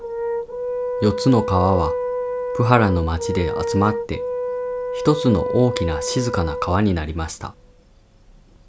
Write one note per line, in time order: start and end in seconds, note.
0.00 0.45 A#4
0.48 3.17 B4
3.17 4.07 A#4
4.10 6.83 B4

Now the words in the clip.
四つの川はプハラの町で集まって一つの大きな静かな川になりました。